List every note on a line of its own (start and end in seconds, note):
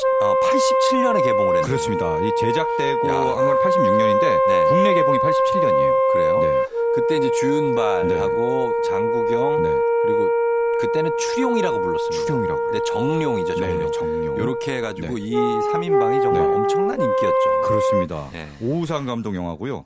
0.00 1.67 C5
1.69 3.35 A#4
3.35 6.69 C5
6.70 15.28 A#4
15.28 15.83 G#4
15.83 16.94 G4
16.96 18.07 C5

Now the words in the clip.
어, 87년에 개봉을 했네요. 그렇습니다. 이 제작되고 야. 한건 86년인데 네. 국내 개봉이 87년이에요. 그래요? 네. 그때 이제 주윤발하고 장구경 네. 그리고 그때는 추룡이라고 불렀습니다. 추룡이라고 근데 정룡이죠, 정룡. 네, 정룡. 요렇게 해가지고 네. 이 3인방이 정말 네. 엄청난 인기였죠. 그렇습니다. 네. 오우상 감독 영화고요.